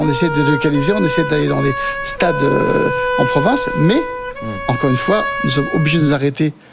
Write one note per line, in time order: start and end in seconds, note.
0.00 0.72 A#4
0.73 1.45 B4
1.45 2.18 C#5
2.18 4.34 B4
4.34 6.15 C#5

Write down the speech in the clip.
On essaie de délocaliser, on essaie d'aller dans les stades euh, en province. Mais, Hmm. encore une fois, nous sommes obligés de nous arrêter